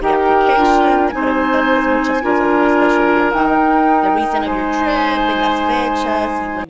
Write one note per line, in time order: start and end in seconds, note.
0.00 0.56 D#4
0.00 0.56 G4
0.00 1.14 A#4
0.00 1.09 G5
0.56 1.12 D4
0.56 1.11 F4
1.09 2.22 C4
1.09 2.21 D#4
1.09 2.23 C5
1.09 3.31 G#5
2.21 3.33 D4
2.21 3.32 F4
2.21 4.45 A#4
3.32 4.44 D#4
3.32 6.64 D#4
3.32 4.44 G5
4.44 6.64 G#3
4.44 6.64 C5
4.44 6.64 G#5